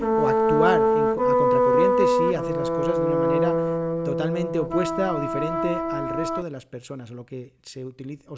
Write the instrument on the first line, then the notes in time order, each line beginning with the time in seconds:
bassoon
0.00 A3
1.16 B3
2.34 E3
4.68 E4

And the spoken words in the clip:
o actuar a contracorriente si haces las cosas de una manera totalmente opuesta o diferente al resto de las personas o lo que se utiliza o